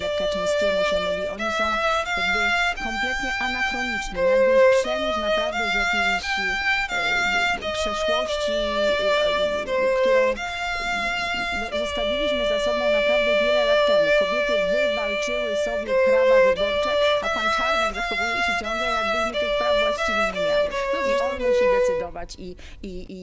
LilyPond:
\new Staff \with { instrumentName = "violin" } { \time 4/4 \tempo 4 = 87 d''2 e''4 f''4 | g''2 c''4 dis''4 | f''4 g''4 f''4 dis''4 | d''2 c''4 f''4~ |
f''4 d''2.~ | d''2. c''4 | d''4 e''4 f''4 e''4 | d''4 e''8 d''8 cis''4 b'4 | }